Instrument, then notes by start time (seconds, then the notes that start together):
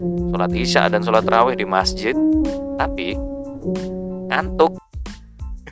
tuba
0.00 F3
1.22 F#3
2.12 D#4
2.40 C#4
3.64 F#3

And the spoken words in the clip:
sholat isya dan sholat terawih di masjid. Tapi ngantuk.